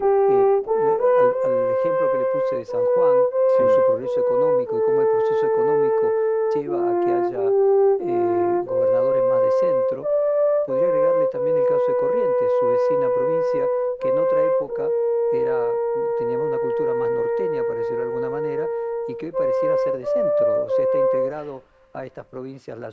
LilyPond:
\new Staff \with { instrumentName = "horn" } { \time 4/4 \tempo 4 = 90 g'4 a'8 b'8 c''2 | b'4 c''4 b'4 a'4~ | a'2 f'4 g'4 | f'4 c''2 d''4 |
c''4 b'2.~ | b'4 c''4 ais'2~ | ais'1~ | ais'4 c''4 d''4 c''4 | }